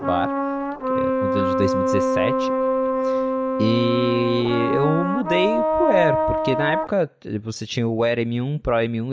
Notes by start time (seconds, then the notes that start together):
0.00 C#4
0.80 C4
4.47 C#4
5.24 D#4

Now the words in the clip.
bar, é modelo de 2017. E eu mudei pro Air, porque na época você tinha o Air M1, Pro M1,